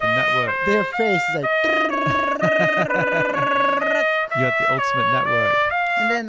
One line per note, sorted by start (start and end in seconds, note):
0.00 0.47 D#5
0.47 0.92 C5
0.92 1.39 F5
1.42 1.90 D#5
1.90 2.37 C#5
2.39 2.87 D#5
2.88 3.33 B4
3.33 3.80 C#5
3.80 4.27 D#5
4.30 4.77 E5
4.77 5.25 C#5
5.25 5.70 D5
5.70 6.18 F5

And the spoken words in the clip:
the network. their face is like You had the ultimate network. And then